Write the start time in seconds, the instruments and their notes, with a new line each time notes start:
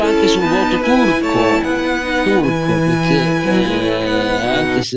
0.00 cello C#4, viola E4, violin A4 A5
0.40 viola B3, cello D#4, violin B4
0.81 cello E4, viola E4, violin G#5
1.21 cello A3, violin C#5 A5
1.63 cello B3, violin B4 F#5
2.03 viola D#4
2.43 cello E3, viola E4, violin G#5
3.43 cello F#3
3.66 cello G#3
3.82 cello A3
4.04 cello B3, violin F#5
4.44 cello B2, viola D#4
4.65 violin A4